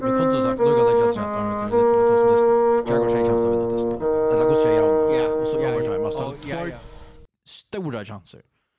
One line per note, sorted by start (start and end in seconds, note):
0.00 0.57 C4
0.57 1.14 A#3
1.14 1.70 G#3
1.70 2.83 A#3
2.84 3.97 A#2
3.99 6.25 D#3